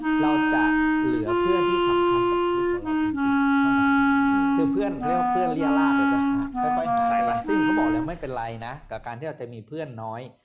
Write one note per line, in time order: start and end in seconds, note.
0.00 1.24 D#4
1.24 2.79 F4
2.81 3.12 D#4
3.12 4.97 C#4
4.97 5.55 B3
5.55 6.48 C#4
6.52 6.82 B3
6.82 7.43 A#3
7.44 8.06 D#4